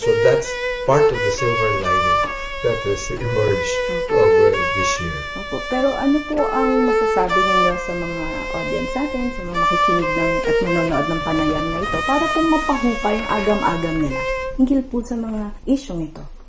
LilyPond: \new Staff \with { instrumentName = "viola" } { \time 4/4 \tempo 4 = 132 ais'4 b'4 a'8 b'8 cis''4 | d''4 cis''2 b'4~ | b'4 a'4 cis''4 d''4~ | d''2 a'2 |
d''4 c''2.~ | c''4 d''4 c''4 ais'8 c''8 | d''2 dis''2 | cis''2. c''4 | }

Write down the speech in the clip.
So that's part of the silver lining that has emerged over this year. Opo. Pero ano po ang masasabi ninyo sa mga audience natin, sa mga makikinig ng at manonood ng panayam na ito para pong mapahukay ang agam-agam nila hinggil po sa mga isyong ito?